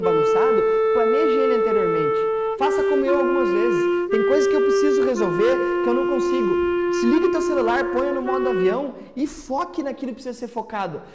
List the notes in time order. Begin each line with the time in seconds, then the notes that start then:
0.00 A4
2.58 G4
3.05 F4
4.08 G4
5.13 F4
8.23 F#4